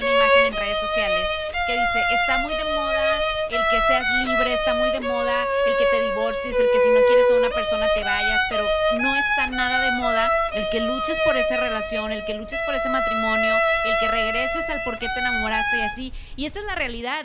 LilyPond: \new Staff \with { instrumentName = "violin" } { \time 4/4 \tempo 4 = 120 cis''4 dis''2 f''4~ | f''4 dis''2 e''4 | fis''8 e''8 dis''4 cis''2~ | cis''4 b'2 dis''4 |
fis''4 dis''4 gis''4 fis''4 | e''4 dis''2.~ | dis''4 e''2.~ | e''2 fis''4 gis''4 | }